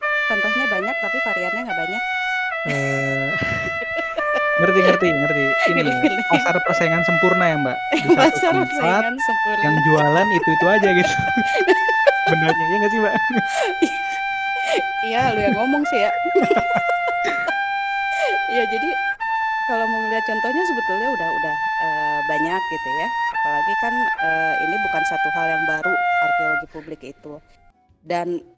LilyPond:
\new Staff \with { instrumentName = "trumpet" } { \time 4/4 \tempo 4 = 72 d''4 e''4 fis''4 e''4~ | e''4 d''4 e''4 fis''4 | e''4 fis''2 a''4 | ais''8 a''8 g''4 a''8 g''8 a''4 |
g''2. f''4~ | f''4 g''2 a''4~ | a''2. ais''4 | a''4 g''2 f''4 | }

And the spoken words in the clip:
Contohnya banyak tapi variannya nggak banyak. Uh, ngerti ngerti ngerti. Ini ngerti, pasar persaingan sempurna ya, Mbak? Di pasar persaingan sempurna. Yang jualan itu-itu aja gitu. Benarnya, ya nggak sih, Mbak? Iya, lu yang ngomong sih ya. Iya, jadi kalau mau ngeliat contohnya sebetulnya udah udah uh, banyak gitu ya. Apalagi kan uh, ini bukan satu hal yang baru arkeologi publik itu. Dan